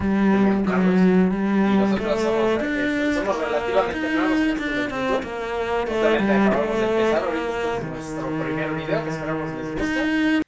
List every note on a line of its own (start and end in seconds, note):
0.00 0.64 G3
0.66 1.31 F#3
1.31 1.96 G3
1.98 2.59 A3
2.59 3.25 D4
3.25 3.91 A#3
3.92 4.57 D#4
4.58 4.89 D4
4.89 5.22 C4
5.22 5.87 A#3
5.87 6.18 A3
6.18 6.51 G3
6.54 7.17 A3
7.17 7.82 A#3
7.82 9.77 D#3
9.79 10.42 D#4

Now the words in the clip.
Yo me llamo Carlos. y nosotros somos, eh, esto- somos relativamente nuevos en esto del YouTube. Justamente acabamos de empezar, ahorita este es nuestro primer video que esperamos les guste.